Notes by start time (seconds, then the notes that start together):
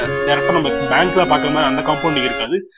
0.00 C#3 F4 G#4 C#5
0.61 A#3 C#4 C#5 F#5
1.23 C4 G#4 D#5
1.84 C#4 C#5 F5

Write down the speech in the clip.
டைரக்டா நம்ம பேங்க்ல பாக்குற மாதிரி அந்த காம்பவுண்டிங் இருக்காது.